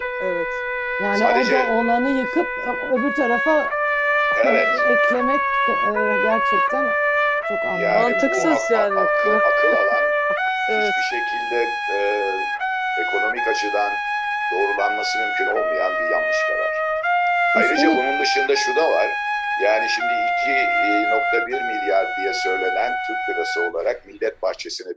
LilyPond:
\new Staff \with { instrumentName = "trumpet" } { \time 4/4 \tempo 4 = 81 b'1 | cis''4 d''4 e''8 d''8 cis''4 | b'8 cis''8 d''4 e''2 | d''2 fis''4 gis''4~ |
gis''4 fis''4 gis''2 | fis''4 dis''2 f''4 | g''4 gis''2 f''4~ | f''4 fis''2. | }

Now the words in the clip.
Evet. Yani Sadece... orada olanı yıkıp öbür tarafa evet. eklemek e, gerçekten çok yani mantıksız bu yani. Akıl, akıl alan evet. hiçbir şekilde e, ekonomik açıdan doğrulanması mümkün olmayan bir yanlış karar. Ayrıca Üstelik... bunun dışında şu da var. Yani şimdi 2.1 milyar diye söylenen Türk lirası olarak Millet Bahçesi'ne